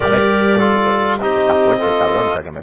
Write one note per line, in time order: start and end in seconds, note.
0.00 1.19 G3
0.00 0.59 G4
0.00 0.58 A#4
0.00 1.18 D5
0.58 1.19 F4
0.58 1.18 A4
1.19 2.37 C4
1.19 1.79 D#4
1.19 1.78 G4
1.19 2.37 D#5
1.78 2.37 F4
1.78 2.37 A4